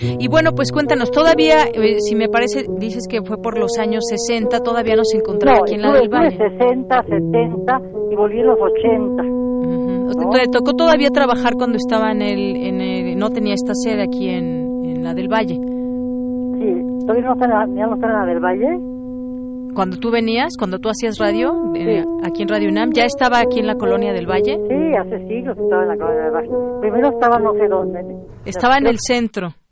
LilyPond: \new Staff \with { instrumentName = "tuba" } { \time 4/4 \tempo 4 = 68 b,4 b8 ais8 gis4 fis4 | ais4 b8 a8 gis4 fis4 | e8 fis8 gis8 a8 b2~ | b1~ |
b1~ | b1 | e'4. dis'8 cis'8 b8 ais8 gis8 | fis4 gis8 ais8 b8 ais8 gis8 fis8 | }